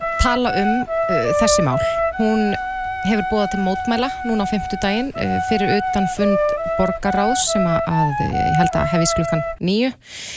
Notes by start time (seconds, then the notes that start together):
0.00 E5
0.43 F#5
0.86 E5
1.24 D5
1.69 E5
2.11 F#5
5.14 E5
5.22 F#5
6.17 D5
6.56 E5
7.02 F#5
7.46 E5
7.89 A5
8.09 G#5
8.30 F#5
8.70 E5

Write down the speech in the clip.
tala um uh, þessi mál. Hún hefur búið til mótmæla núna á femtudaginn uh, fyrir utan fund borgaráðs sem að, að ég held að hefis klukkan nýju